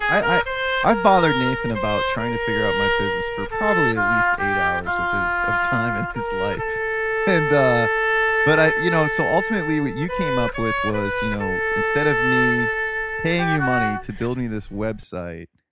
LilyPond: \new Staff \with { instrumentName = "oboe" } { \time 4/4 \tempo 4 = 137 gis'8 ais'8 c''4 ais'2 | c''4 ais'2. | a'4 f'4 g'4 f'4~ | f'2 ais'4 a'4~ |
a'1~ | a'2. b'4 | cis''4 b'4 a'2~ | a'2~ a'8 g'8 fis'4 | }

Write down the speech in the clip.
I I've bothered Nathan about trying to figure out my business for probably at least eight hours of his of time in his life, and uh, but I, you know, so ultimately what you came up with was, you know, instead of me paying you money to build me this website